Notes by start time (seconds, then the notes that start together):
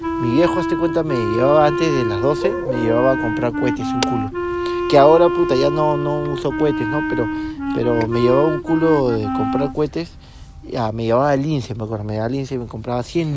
0.00 E4
1.05 F4
2.69 D#4
3.50 D4
3.76 C4
4.31 F4
6.46 D#4
7.54 C#4
7.79 D#4
8.08 F4
8.62 D#4
9.03 C#4
9.19 C4